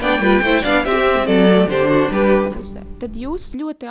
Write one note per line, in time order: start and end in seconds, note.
0.00 0.19 B3
0.00 0.21 D4
0.00 0.21 D5
0.00 0.63 G5
0.19 0.40 G3
0.19 0.43 F4
0.19 0.42 B4
0.41 0.63 A3
0.41 0.64 E4
0.41 0.61 C5
0.61 0.86 B3
0.61 0.85 D4
0.61 0.83 D5
0.61 0.84 F5
0.84 1.48 C4
0.84 1.27 C4
0.84 1.26 G4
0.84 1.26 E5
1.26 1.66 F#3
1.26 1.68 A4
1.26 1.68 D5
1.49 1.69 A3
1.66 2.08 D3
1.66 2.54 D4
1.66 1.89 G4
1.66 2.11 C5
1.89 2.10 F#4
2.09 2.51 G3
2.09 2.54 G4
2.09 2.54 B4